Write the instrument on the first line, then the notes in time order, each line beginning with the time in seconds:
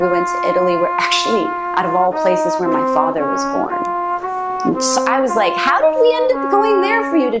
trombone
0.00 F4
2.11 D#4
2.63 C4
3.17 C#4
3.68 F4
4.21 F#4
4.72 C4
5.27 F4
5.80 D#4
6.30 C#4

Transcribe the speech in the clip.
We went to Italy. We're actually out of all places where my father was born. And so I was like, how did we end up going there for you to